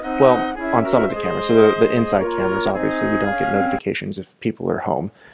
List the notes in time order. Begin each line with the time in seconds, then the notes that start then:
0.00 C4 D#4 D#5 F#5
0.54 C#4 E4 G#4
0.60 E5
0.81 F#4 A#4
1.08 G#3 G#4 C5 D#5
2.16 A#3 F4 A#4 C#5
2.72 C4 D#4 G#4 D#5
3.25 C#4 F5
3.53 C4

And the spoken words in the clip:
well, on some of the cameras. So the, the inside cameras, obviously, we don't get notifications if people are home.